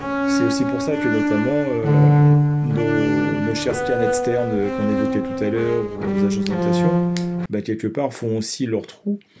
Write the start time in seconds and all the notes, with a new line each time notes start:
0.00 C#4
0.90 D4
1.83 D3
2.76 D4
3.71 B3
4.63 C4
5.56 G#3
6.05 G3
6.51 F3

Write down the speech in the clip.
c'est aussi pour ça que notamment euh, nos, nos, chers scans externes qu'on évoquait tout à l'heure ou nos agences de notation, bah, quelque part font aussi leur trou.